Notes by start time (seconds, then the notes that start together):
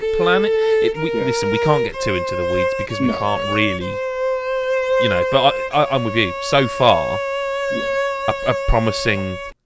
0.00 A4
0.94 A#4
1.92 C5
2.89 C#5
3.80 C5
5.71 C#5